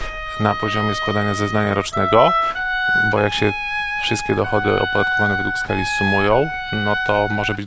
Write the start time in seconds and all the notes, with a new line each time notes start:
0.00 D#5
1.92 E5
2.54 F#5
3.16 G#5
4.43 F#5
5.68 G#5
6.31 F#5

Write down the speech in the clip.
na poziomie składania zeznania rocznego, bo jak się wszystkie dochody opodatkowane według skali sumują, no to może być